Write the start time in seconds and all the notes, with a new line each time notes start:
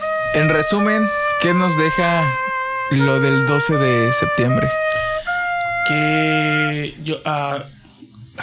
0.00 D#5
0.77 D5
1.48 C5
2.99 A#4
3.71 D5
4.47 D#5
5.25 F5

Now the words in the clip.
en resumen, ¿qué nos deja lo del 12 de septiembre? que yo ah,